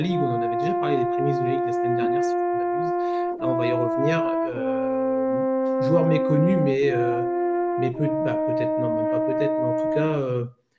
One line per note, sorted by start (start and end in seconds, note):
0.00 3.38 F4
3.38 4.51 E4
4.54 6.80 C4
6.81 7.93 F4
7.93 10.19 D#4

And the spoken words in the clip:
Ligue, on en avait déjà parlé des prémices de la Ligue la semaine dernière, si je ne m'abuse. Là, on va y revenir. Euh, joueur méconnu, mais, euh, mais bah, peut-être, non, même pas peut-être, mais en tout cas, euh,